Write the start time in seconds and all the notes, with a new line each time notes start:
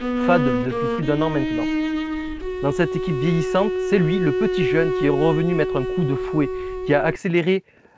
0.00 B3
0.71 A#3
1.02 D#4
2.40 F#4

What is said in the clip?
fade depuis plus d'un an maintenant. Dans cette équipe vieillissante, c'est lui, le petit jeune, qui est revenu mettre un coup de fouet, qui a accéléré